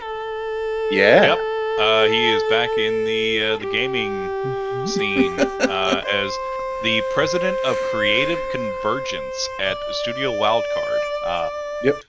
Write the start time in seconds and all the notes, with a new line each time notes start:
0.00 A4
3.61 G4
6.03 C5
9.63 D5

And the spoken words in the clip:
Yeah, Yep. Uh, he is back in the uh, the gaming scene uh, as the president of creative convergence at Studio Wildcard. Uh, yep.